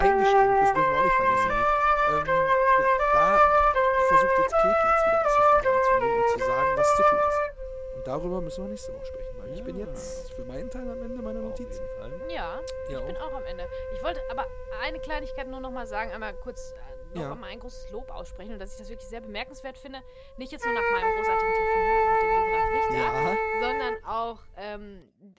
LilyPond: \new Staff \with { instrumentName = "flute" } { \time 4/4 \tempo 4 = 80 g'4 c''4 d''4 c''4 | d''4 c''4 e''4 d''8 c''8 | ais'8 c''8 d''4 c''2~ | c''1~ |
c''1~ | c''1~ | c''2.~ c''8 ais'8 | a'1 | }